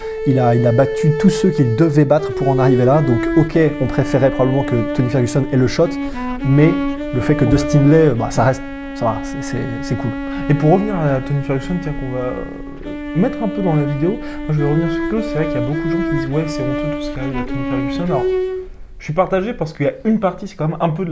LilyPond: \new Staff \with { instrumentName = "viola" } { \time 4/4 \tempo 4 = 103 a'2.~ a'8. g'16 | fis'4 e'4 d'2~ | d'2 cis'8 b8 cis'4 | d'2 cis'2~ |
cis'1~ | cis'2 d'2~ | d'4 e'4 d'4 e'4 | d'4. cis'16 b16 cis'4 fis'4 | }